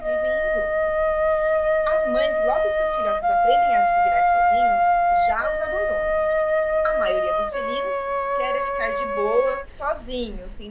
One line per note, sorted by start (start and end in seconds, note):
0.00 3.21 D#5
3.21 5.35 F5
5.40 7.51 D#5
7.51 9.66 C#5